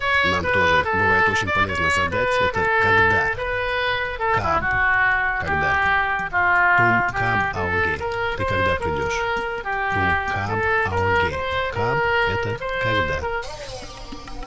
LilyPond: \new Staff \with { instrumentName = "oboe" } { \time 4/4 \tempo 4 = 143 cis''4 b'4 a'4. d''8 | cis''4 b'4 a'2 | b'2 a'8 e'8 fis'4~ | fis'4 g'2 f'4~ |
f'4 g'4 a'4 ais'4 | c''4 ais'2 g'4~ | g'4 a'4 ais'4 c''4 | ais'2 c''4. ais'8 | }